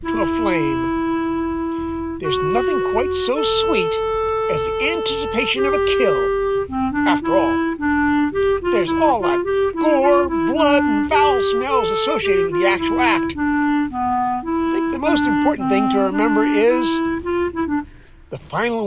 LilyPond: \new Staff \with { instrumentName = "clarinet" } { \time 4/4 \tempo 4 = 108 e'1 | fis'2 a'2~ | a'2 g'2 | c'8 d'8 e'4 d'4 g'8 f'8 |
e'8 f'8 g'8 e'8 f'8 e'8 d'4 | g'4 a'4 g'8 f'8 e'4 | d'4 b4 e'4 d'4 | c'4 d'4 e'4 f'8 e'16 d'16 | }